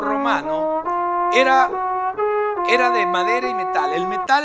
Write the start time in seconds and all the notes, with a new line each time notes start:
0.00 C#4
0.42 D#4
0.84 F4
1.71 F#4
2.17 G#4
2.56 F4
3.41 F#4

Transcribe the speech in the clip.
romano era, era de madera y metal. El metal